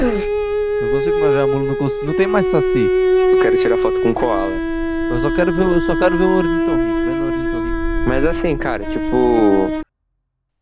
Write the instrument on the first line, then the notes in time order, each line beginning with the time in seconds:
viola
0.02 G#4
2.07 F#4
4.14 E4
8.80 D#4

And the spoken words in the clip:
Não consigo mais ver a mula, não, consigo, não tem mais saci. Eu quero tirar foto com koala. Eu só quero ver, eu só quero ver o ornitorrinco, vendo o ornitorrinco. Mas assim, cara, tipo.